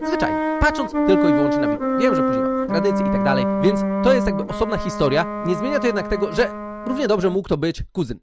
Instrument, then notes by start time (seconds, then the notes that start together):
bassoon
0.00 D#4
0.92 D4
1.78 C4
2.67 G3
4.47 G#3